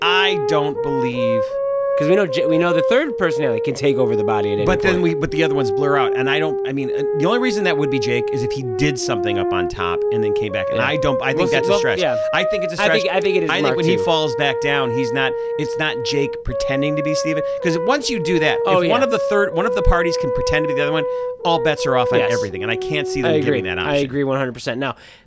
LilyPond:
\new Staff \with { instrumentName = "horn" } { \time 4/4 \tempo 4 = 80 gis'4 ais'8 c''8 cis''4 c''4 | ais'4 gis'2 g'4~ | g'4 gis'2~ gis'8 fis'8 | f'4 gis'4 cis''8 c''8 ais'4 |
dis''4 cis''8 gis'8 ais'2~ | ais'2 cis''4. b'8 | ais'4 cis''4 b'2~ | b'8 ais'8 b'4 fis'2 | }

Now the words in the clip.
I don't believe Because we know J- we know the third personality can take over the body at any But point. then we, but the other ones blur out, and I don't. I mean, uh, the only reason that would be Jake is if he did something up on top and then came back, and Yeah. I don't. I think We'll that's well, a stretch. yeah. I think it's a I stretch. think- I think it is I think Mark when he too. falls back down, he's not. It's not Jake pretending to be Steven. Because once you do that, Oh, if one yeah. of the third, one of the parties can pretend to be the other one, all bets are off on Yes. everything, and I can't see them I agree. giving that option. I agree 100%. Now,